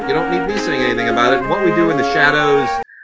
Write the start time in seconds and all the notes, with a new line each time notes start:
0.00 A#3 C#4 A#4 F#5
0.46 C4 D#4 G#4 G#5
0.95 C#4 F4 F5
1.20 F#4 C#5
1.40 G#3 G#4 C5 D#5
1.87 C#4 C#5 F5
2.13 C4
2.35 A#3 A#4 G5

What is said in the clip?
You don't need me saying anything about it. And what we do in the shadows,